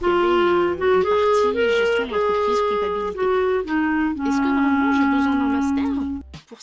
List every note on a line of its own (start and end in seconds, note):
0.01 0.78 F4
0.78 1.03 F#4
1.03 1.54 G#4
1.54 2.05 A#4
2.10 3.13 G#4
3.14 3.64 F#4
3.64 4.14 D#4
4.14 6.21 C#4